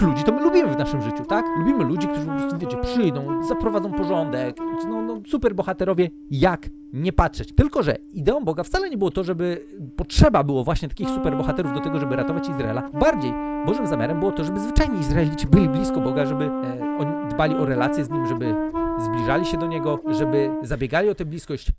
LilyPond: \new Staff \with { instrumentName = "saxophone" } { \time 4/4 \tempo 4 = 93 d'2 e'4 d'8 cis'8 | b4 e'4 d'4 e'4 | d'1~ | d'1~ |
d'4 c'4 cis'2 | d'1 | c'2 d'4 c'8 d'8 | e'8 dis'8 e'2 dis'4 | }